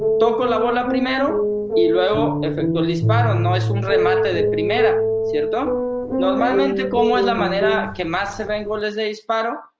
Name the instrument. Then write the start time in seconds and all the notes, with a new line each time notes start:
tuba
0.00 A3
0.42 B3
0.85 C4
1.27 G#3
1.70 A3
2.14 D3
2.58 E3
3.00 A2
3.88 A3
4.33 G#3
4.74 A3
5.64 B3
6.10 C4
6.49 G3
6.94 A3
7.14 G3
7.37 F3
7.59 G3